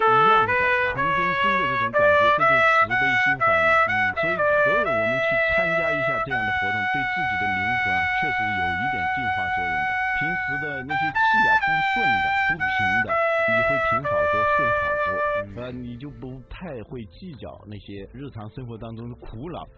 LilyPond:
\new Staff \with { instrumentName = "trumpet" } { \time 4/4 \tempo 4 = 124 a'4 b'4 cis''2 | d''4 e''4 fis''4 e''4 | fis''8 e''8 d''4 e''2~ | e''4 fis''2.~ |
fis''1~ | fis''2~ fis''8 g''8 a''4 | g''2 fis''4 e''4~ | e''4 d''2. | }